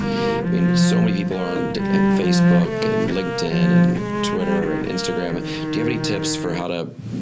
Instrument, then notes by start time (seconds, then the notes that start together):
cello
0.00 A#3
0.43 F3
1.32 A#3
1.78 G3
2.22 F3
2.64 A3
3.10 A#3
3.51 F3
3.97 G#3
4.40 G3
4.65 D#3
4.85 A#3
5.32 D#3